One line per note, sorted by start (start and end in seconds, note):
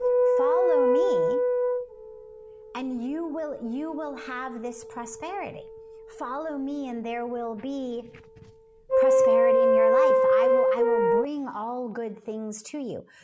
0.00 1.87 B4
1.87 8.90 A4
8.90 10.77 C5
10.77 11.24 A#4